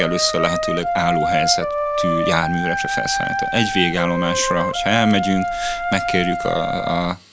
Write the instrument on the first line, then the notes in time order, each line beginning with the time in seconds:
flute
0.00 D#5
0.81 F5
1.60 D5
2.39 G5
3.95 C5
4.72 F5